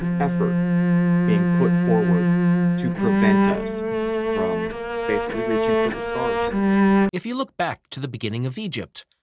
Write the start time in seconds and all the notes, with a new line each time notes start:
0.00 F3
2.97 G3
3.55 A3
4.70 A#3
5.32 A3
5.92 A#3
6.51 G3